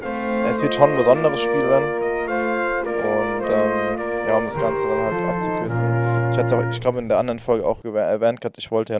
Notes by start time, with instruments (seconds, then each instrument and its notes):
0.00 double bass A3, horn C4, flute C5, trumpet F5
0.57 horn F4, trumpet D#5
1.14 double bass A#3, flute A#4, trumpet D5
2.01 trumpet D#5
2.25 double bass A3, flute C5, trumpet F5
2.84 double bass A#3, flute A#4, trumpet D5
3.39 double bass A3, flute C5, trumpet D#5
3.97 double bass A#3, flute A#4, trumpet D5
4.54 double bass D#3, horn G4, trumpet C5
5.10 double bass F3, horn F4, flute A4
5.39 horn D#4
5.66 double bass A#2, horn C#4, flute F4, trumpet A#4